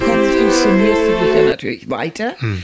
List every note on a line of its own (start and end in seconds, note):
0.00 0.37 C4
0.00 1.16 E4
0.00 0.75 G4
0.00 1.52 C5
0.37 0.76 B3
0.78 1.52 A3
0.78 1.52 A4
1.17 1.52 F#4